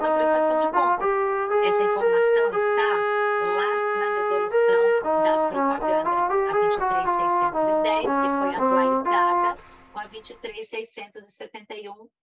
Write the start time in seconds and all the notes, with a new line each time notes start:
0.00 D#4
0.73 F4
1.00 G4
1.50 G#4
2.00 A#4
2.52 G#4
4.51 A#4
5.04 D#4
5.53 C#4
5.81 D#4
6.04 F4
6.29 G4
6.52 G#4
6.79 F#4
7.05 F4
7.53 D#4
8.06 C#4
8.58 C4
9.04 F4